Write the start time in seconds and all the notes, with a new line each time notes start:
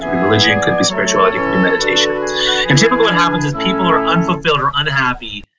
0.00 E3 B3 G#4 E5
0.47 D5
0.87 F#3 A3 A4 C#5
1.32 E3 C#4
1.76 D3 F#4 B4
2.20 G#4
2.45 F#4
2.63 E3 E4 G#4
3.09 D4
3.52 A2 C#4 E4 A4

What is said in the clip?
could be religion, could be spirituality, could be meditation. And typically, what happens is people are unfulfilled or unhappy